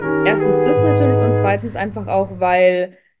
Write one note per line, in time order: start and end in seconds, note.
0.00 0.75 D#3
0.00 0.37 C#4
0.00 0.77 G4
0.00 0.39 A#4
0.37 1.54 B3
0.37 1.56 G#4
0.75 1.53 G#2
0.75 1.55 D#4